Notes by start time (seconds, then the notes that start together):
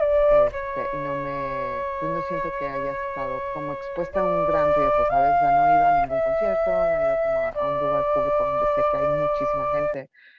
0.00 D5
0.51 C#5
4.13 D5
5.09 F5
6.08 E5
7.54 D5